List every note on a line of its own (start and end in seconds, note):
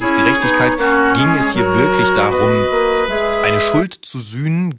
0.00 0.40 C#4
0.00 0.36 E4
0.00 0.77 G#4
0.00 2.30 C#5
0.38 0.77 B3
0.38 0.77 D#4
0.77 1.15 A#3
0.77 1.53 C#4
0.77 1.17 F#4
1.17 1.53 G#3
1.17 1.55 G#4
1.53 2.30 F#3
1.53 3.07 F#4
1.53 2.29 A#4
2.29 2.68 B3
2.29 3.83 B4
2.29 3.07 D#5
2.71 3.07 A#3
3.07 3.83 G#3
3.07 3.83 G#4
3.07 3.83 E5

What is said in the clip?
ist Gerechtigkeit? Ging es hier wirklich darum, eine Schuld zu sühnen?